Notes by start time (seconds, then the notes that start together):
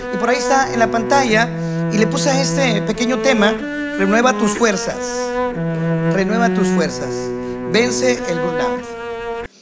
0.00 B3
0.61 B2
1.30 E3
2.94 A3
3.59 D4
4.22 G#3
4.58 A#3
4.91 B3
5.55 E3
6.19 F#3
6.86 B2
8.18 B3
8.79 A#3